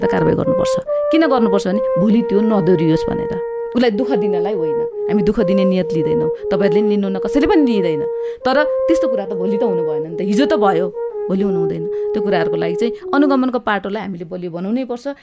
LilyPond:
\new Staff \with { instrumentName = "horn" } { \time 4/4 \tempo 4 = 143 ais'4 c''4 d''4 ais'4 | c''4 ais'2.~ | ais'4~ ais'16 gis'4. ais'4 gis'16~ | gis'8. c''4 ais'4. gis'8.~ |
gis'8. ais'2.~ ais'16 | c''2 ais'2 | gis'2 ais'8 gis'8 g'4 | gis'2. fis'4 | }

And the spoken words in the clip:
त कारवाही गर्नुपर्छ। किन गर्नुपर्छ भने भोलि त्यो नदोरियोस् भनेर। उसलाई दुःख दिनलाई होइन। हामी दुःख दिने नियत लिँदैनौँ। तपाईँहरूले लिनु न कसैले पनि लिँदैन। तर त्यस्तो कुरा त भोलि त हुनु भएन नि त। हिजो त भयो। भोलि हुनु हुँदैन। त्यो कुराहरूको लागि चाहिँ अनुगमनको पाटोलाई हामीले बलियो बनाउनै पर्छ।